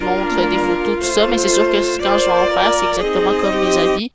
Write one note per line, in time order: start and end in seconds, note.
0.00 0.98 A#3
0.00 0.97 D4
0.00 2.00 F4
0.00 1.00 A#4
0.98 1.98 A3
0.98 3.02 F4
0.98 1.99 C5
1.99 3.01 A#3
1.99 2.50 C5
1.99 2.99 D5
2.50 2.98 A#4
2.98 3.99 C4
2.98 3.99 D#4
2.98 3.48 G#4
2.98 3.99 D#5
3.51 3.99 G4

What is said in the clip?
montrent des mm-hmm. photos tout ça, mais c'est sûr que quand je vais en faire c'est exactement comme mes avis.